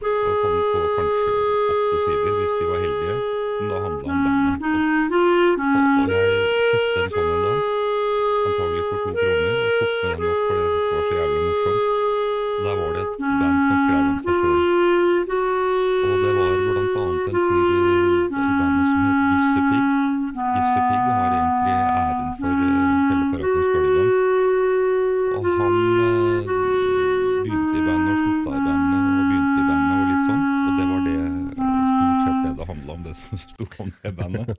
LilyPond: \new Staff \with { instrumentName = "clarinet" } { \time 4/4 \tempo 4 = 59 gis'1 | cis'8 dis'8 f'8 cis'8 ais'4 gis'4~ | gis'4 ais'4 gis'2~ | gis'4 cis'4 f'4 fis'4~ |
fis'4 f'4 cis'2 | b2 cis'4 fis'4~ | fis'4 f'4 fis'4 dis'4 | cis'2. c'4 | }